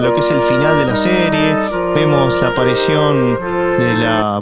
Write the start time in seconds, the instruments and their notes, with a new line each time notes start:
0.00 bassoon A#3, clarinet F4, oboe A#4, flute D5
0.84 bassoon G3, clarinet D#4, flute D#5
1.31 oboe A4
1.67 bassoon F3, clarinet F4, oboe A#4, flute D5
2.54 bassoon D#3, clarinet G4, flute C5
3.38 bassoon F3, clarinet F4, oboe A4
3.84 clarinet D#4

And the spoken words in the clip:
lo, que es el final de la serie? Vemos la aparición de la,